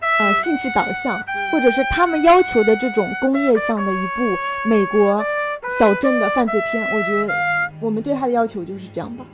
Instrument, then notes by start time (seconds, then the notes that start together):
trumpet
0.01 E5
0.43 F#5
1.26 G5
2.05 F#5
3.33 E5
3.55 D5
3.77 C#5
5.18 D5
5.62 B4
6.03 D5
6.46 E5
7.27 F5